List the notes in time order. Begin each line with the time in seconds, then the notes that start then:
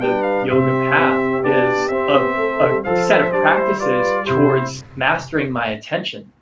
0.00 G3 D4 B4 G5
0.22 F5
0.46 C3 C4 G4 E5
0.99 C4
1.42 B3 D4 D5
1.88 C4 E5
2.13 B3
2.36 A3 A4
2.61 G3
2.83 F3 A4 C5 F5
3.09 E5
3.31 G3 D4 D5
3.55 E4 C5
3.79 F4 B4 D5
4.23 E4 G4 C5
4.29 C3